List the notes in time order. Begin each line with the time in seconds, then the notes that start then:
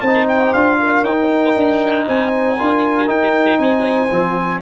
0.00 C4 C5 A5
0.06 D#4
0.28 G5
0.53 D4 F4 F5
0.79 A#4
1.03 D#4 G5
1.55 D4
2.06 C4 C5 G#5
2.57 D4 F4 A#4
3.06 D#4 G5
3.57 C4 C5 G#5
4.10 F3 C4